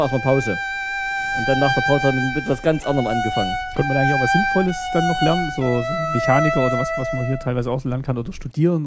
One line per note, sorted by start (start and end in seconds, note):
0.00 2.81 G5
2.83 3.76 F#5
3.76 4.67 G5
4.67 5.60 F#5
5.60 7.48 E5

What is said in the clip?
wir erstmal Pause. Und dann nach der Pause hat man mit etwas ganz anderem angefangen. Konnte man eigentlich auch was Sinnvolles dann noch lernen? So, so Mechaniker oder was, was man hier teilweise auch so lernen kann oder studieren